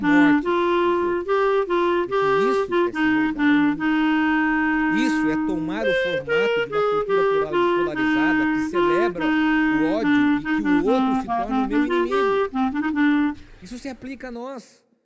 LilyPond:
\new Staff \with { instrumentName = "clarinet" } { \time 4/4 \tempo 4 = 144 d'4 f'2 g'4 | f'4 g'4. f'8 dis'4 | d'4 dis'2.~ | dis'2 c''4 ais'4 |
gis'4 g'4 f'4 dis'4~ | dis'4 f'4 dis'2 | d'4 dis'8 d'8 c'4 ais8 c'8 | d'8 f'8 g'4 c'8 d'16 dis'16 d'4 | }